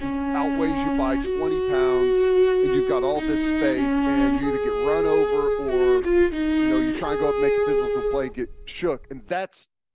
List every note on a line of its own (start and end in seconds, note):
0.00 1.24 C#4
1.24 3.15 F#4
3.16 3.76 D#4
3.76 4.40 C#4
4.42 5.68 G#4
5.68 6.00 F#4
6.04 6.31 F4
6.31 6.95 D#4
7.01 8.29 G#4